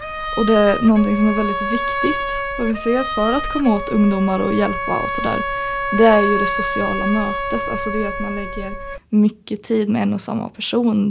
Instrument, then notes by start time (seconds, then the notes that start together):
oboe
0.00 D#5
0.95 C#5
2.73 D#5
3.63 C#5